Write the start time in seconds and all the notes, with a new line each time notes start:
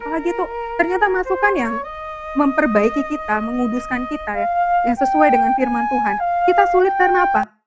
0.00 A#4
1.25 C5
1.54 C#5
1.83 D#5
4.33 F5
4.96 G5
5.58 G#5
6.19 F5
6.82 G5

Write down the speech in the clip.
Apalagi itu ternyata masukan yang memperbaiki kita, menguduskan kita ya, yang sesuai dengan firman Tuhan. Kita sulit karena apa?